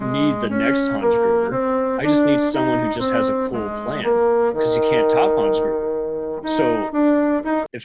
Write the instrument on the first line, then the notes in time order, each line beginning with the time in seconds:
bassoon
0.00 G#3
0.49 C#4
1.01 A#3
1.50 C4
2.02 D4
2.53 D#4
2.99 C4
3.52 G#3
4.03 A#3
4.53 D#3
6.42 D#4
6.92 D4
7.44 D#4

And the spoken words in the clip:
need the next Hans Gruber. I just need someone who just has a cool plan because you can't top Hans Gruber. So if